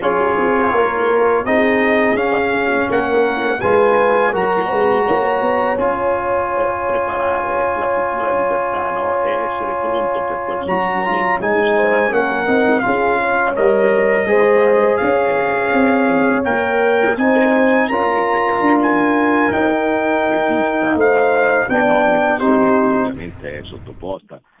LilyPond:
<<
  \new Staff \with { instrumentName = "trumpet" } { \time 4/4 \tempo 4 = 83 cis''2 dis''4 f''4 | fis''4 gis''4 ais''2 | gis''1~ | gis''2~ gis''8. ais''4 gis''16~ |
gis''8. fis''4 f''4 dis''4~ dis''16~ | dis''8. f''2 g''4 gis''16~ | gis''8. ais''4~ ais''16 gis''4 g''4~ | g''4 f''4 g''4 c''4 | }
  \new Staff \with { instrumentName = "horn" } { \time 4/4 gis'4 ais'4 gis'2 | ais'4 b'4 ais'8 b'8 cis''4~ | cis''1~ | cis''1~ |
cis''16 c''8 ais'4 gis'8 cis''4. c''16~ | c''8. cis''2. c''16~ | c''8. ais'2.~ ais'16~ | ais'4 c''4 d''4 g'4 | }
  \new Staff \with { instrumentName = "trombone" } { \time 4/4 f'2 dis'4 cis'4~ | cis'4 f'4 fis'2 | f'1~ | f'2~ f'8. fis'8 f'8 dis'16~ |
dis'8. cis'8 dis'8 f'4 ais'4 gis'16~ | gis'2~ gis'8. ais'4 dis'16~ | dis'8. f'2~ f'16 dis'4~ | dis'2 d'4 dis'4 | }
  \new Staff \with { instrumentName = "tuba" } { \time 4/4 cis'8 c'8 ais4 c'4 cis'4 | ais4 gis4 fis8 gis8 ais8 b8 | cis'1~ | cis'2~ cis'8. fis4 gis16~ |
gis8. ais8 c'8 cis'4 g4 gis16~ | gis8. cis'4 c'4 ais4 c'16~ | c'8. cis'4 d'4~ d'16 dis'4~ | dis'4 a4 b4 c'4 | }
>>